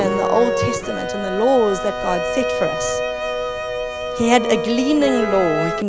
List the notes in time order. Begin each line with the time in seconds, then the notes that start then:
0.00 F#3 F#4 A#4 C#5
0.82 B3 B4 D#5
4.19 A#3
4.99 G#3 G#4 E5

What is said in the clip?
in the Old Testament and the laws that God set for us, He had a gleaning law. We can